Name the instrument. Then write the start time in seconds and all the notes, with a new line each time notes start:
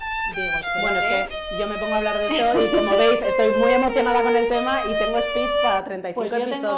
violin
0.00 A5
0.33 G5
0.62 F5
1.30 D#5
2.56 D5
3.23 C5
3.87 A#4
4.52 D#5
5.16 D5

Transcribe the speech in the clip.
digo, espérate. Bueno, es que yo me pongo a hablar de esto y como veis estoy muy emocionada con el tema y tengo speech para 35 Pues yo episodios.